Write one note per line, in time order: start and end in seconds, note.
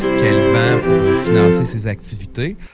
0.00 0.62 C3
0.00 0.83 G3
0.00 0.64 E4
0.00 0.83 C5
0.62 0.83 D3
0.62 0.80 F4
0.80 1.05 E3
0.80 1.66 C4
0.80 1.01 G4
0.80 1.25 G4
1.05 1.25 C3
1.05 1.24 E4
1.24 1.66 F3
1.24 1.65 F4
1.24 1.67 A4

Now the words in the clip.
qu'elle vend pour euh, financer ses activités.